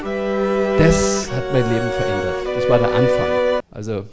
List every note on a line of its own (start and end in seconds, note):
0.00 1.23 G3
0.00 1.20 G4
0.00 1.24 B4
0.00 1.25 E5
1.25 2.44 A#3
1.25 3.60 F#4
1.25 2.45 C#5
1.25 2.45 F#5
2.44 3.60 B3
2.44 3.60 B4
2.44 3.60 D5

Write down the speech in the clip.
das hat mein Leben verändert. Das war der Anfang. Also